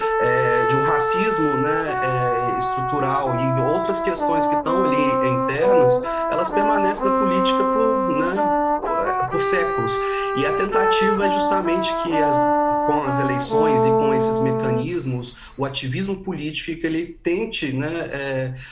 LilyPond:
\new Staff \with { instrumentName = "trombone" } { \time 4/4 \tempo 4 = 129 a'1 | fis'2. e'4~ | e'4 d'4 c'2 | b4 e'4 d'4 c'4~ |
c'2 d'4 e'8 fis'8 | g'2. a'4 | d'4 e'4 d'2 | cis'4 a2. | }